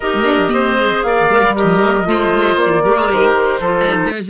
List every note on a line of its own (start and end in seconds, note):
0.00 0.24 D#4
0.00 0.77 G4
0.00 0.52 A#4
0.00 1.02 D#5
0.24 0.49 D4
0.53 1.03 C4
0.53 1.05 C5
0.77 1.29 G#4
1.02 1.41 A#3
1.02 1.55 D5
1.02 1.54 F5
1.31 1.56 A#4
1.41 2.04 G3
1.55 2.04 G4
1.55 2.07 A#4
1.55 2.59 D#5
2.04 2.55 A3
2.04 2.82 F4
2.04 2.83 C5
2.55 3.07 A#3
2.55 3.11 D5
2.83 2.96 G4
2.83 3.59 A#4
2.98 3.08 G#4
3.08 3.59 D#3
3.08 3.60 G4
3.08 4.12 C5
3.59 4.11 F3
3.59 3.87 F4
3.59 4.11 A4
3.87 4.12 D#4